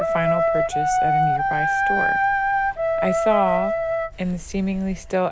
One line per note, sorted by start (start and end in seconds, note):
0.00 0.68 E5
0.70 1.37 F#5
1.37 2.74 G5
2.75 4.12 E5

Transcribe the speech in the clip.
a final purchase at a nearby store. I saw, in the seemingly still